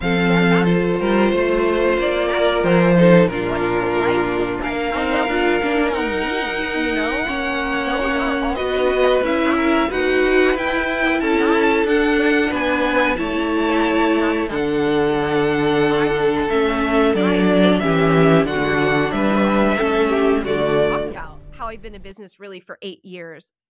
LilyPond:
<<
  \new Staff \with { instrumentName = "violin" } { \time 4/4 \tempo 4 = 91 f''4 c''2 d''4 | c''4 ais'2 f''4~ | f''4 fis''2.~ | fis''4 dis''4 e''4 fis''4 |
g''4 a''4 fis''4 gis''4 | a''2 fis''2~ | fis''4 e''4 d''4 e''4 | fis''4 e''2 d''4 | }
  \new Staff \with { instrumentName = "violin" } { \time 4/4 a'4. ais'8 c''4. ais'8~ | ais'8 a'8 f'2 ais'4~ | ais'2. cis''4~ | cis''4 b'4. ais'8 b'4~ |
b'4 a'2 b'4 | cis''2 a'2~ | a'2. g'4 | fis'4 b'4 a'8 g'8 fis'4 | }
  \new Staff \with { instrumentName = "viola" } { \time 4/4 c'4 f'2.~ | f'8 dis'8 d'2~ d'8 dis'8 | f'8 d'8 dis'2 cis'4~ | cis'4 fis'4 e'4 fis'4 |
e'2 d'2 | e'2 d'2~ | d'4 cis'4 d'4 cis'4 | d'2 cis'4 a4 | }
  \new Staff \with { instrumentName = "cello" } { \time 4/4 f4. g8 a4 ais4 | f4 ais,2 ais8 c'8 | d'8 ais8 dis'2 ais4~ | ais4 b4 cis'4 dis'4 |
e'4 cis'4 d'4 b4 | a2 d2~ | d4 a4 fis4 e4 | d4 g4 a4 d4 | }
>>